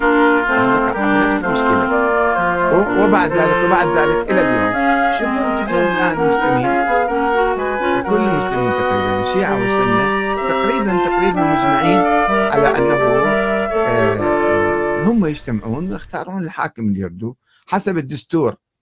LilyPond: <<
  \new Staff \with { instrumentName = "flute" } { \time 4/4 \tempo 4 = 127 ais'4 c''4 ais'4 c''4 | d''4 c''4 ais'4 c''4 | cis''4 dis''4 f''4 dis''4 | gis''4 fis''4 f''4 fis''4 |
gis''4 fis''2. | g''16 ais''2~ ais''8. a''4 | g''4 f''4 e''4 d''4 | e''2 d''2 | }
  \new Staff \with { instrumentName = "oboe" } { \time 4/4 f'2 g'4 f'4~ | f'2. a'4 | ais'4 gis'2~ gis'8 ais'8 | c''4 ais'4 gis'4 ais'4 |
b'4 ais'4 dis''2 | d''2 e''4 c''8 f''8 | e''4. d''4 cis''8 d''4~ | d''4 cis''4 a'2 | }
  \new Staff \with { instrumentName = "clarinet" } { \time 4/4 d'4 c'4 d'4 c'4~ | c'8 ais4 a8 d'4 f'4~ | f'4 dis'4 cis'4 c'4 | f'8 dis'8 cis'8 dis'8 f'8 gis'8 cis'8 fis'8~ |
fis'8 f'8 fis'2. | g'2. f'4 | e'4 a'4 ais'8 a'16 g'16 f'8 g'16 a'16 | ais'4 a'8 g'8 f'2 | }
  \new Staff \with { instrumentName = "bassoon" } { \time 4/4 ais4 a4 g4 a4 | ais4 f4 ais,4 f4 | ais4 c'4 cis'4 gis4 | f4 ais8 b8 cis'8 b8 ais4 |
gis8 cis'8 fis4 b2 | g2 c'4 f'4 | d'8 cis'8 d'4 g8 a8 ais8 a8 | g4 a4 d2 | }
>>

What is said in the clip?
راح نقع بنفس المشكلة. وبعد ذلك وبعد ذلك إلى اليوم. شوفوا أنتم اليوم الآن المسلمين كل المسلمين تقريبا الشيعة والسنة تقريبا تقريبا مجمعين على أنه آه، آه، هم يجتمعون ويختارون الحاكم اللي يردوه حسب الدستور.